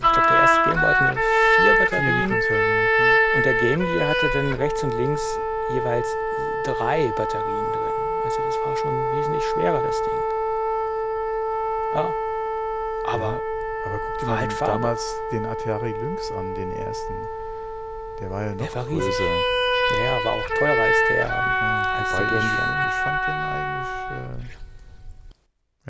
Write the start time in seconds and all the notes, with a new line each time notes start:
0.02 E4
0.74 F#4
1.15 A4
1.90 G#4
2.29 A4
3.78 B4
4.57 A4
18.97 B4
20.49 A4
21.28 F#4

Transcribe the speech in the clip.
Ich glaube, der erste Gameboy hatte nur vier Batterien. Vier ja. hm. Und der Game Gear hatte dann rechts und links jeweils drei Batterien drin. Also das war schon wesentlich schwerer, das Ding. Ja. Aber ja. Aber guck dir mal halt damals den Atari Lynx an, den ersten. Der war ja noch war größer. Riesig. Ja, war auch teurer als der, ja, als der Game Gear. Ne? Ich fand den eigentlich, äh,